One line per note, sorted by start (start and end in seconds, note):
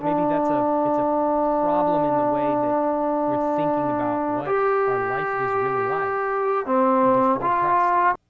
0.00 4.44 D4
4.45 6.65 G4
6.65 7.39 C4
7.41 8.15 F4